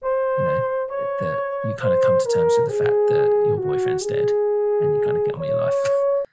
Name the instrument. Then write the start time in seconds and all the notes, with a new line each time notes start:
horn
0.02 C5
0.89 C#5
1.81 C5
2.25 A#4
2.68 G#4
3.57 F#4
4.00 G#4
5.37 C#5